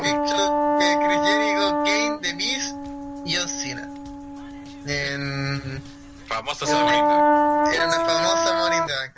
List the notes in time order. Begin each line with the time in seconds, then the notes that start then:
0.00 D4
2.19 C#4
6.63 D4
7.77 E4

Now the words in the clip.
Victor, eh, Chris Jericho, Kane, The Miz y John Cena. En, me- Lindo. en una famosa Bank.